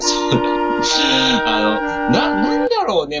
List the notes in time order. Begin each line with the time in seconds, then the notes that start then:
0.00 D4 F4 A#4 A#5
0.87 D#4 G5
1.79 D4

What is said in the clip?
そうだ。あの、な、なんだろうね。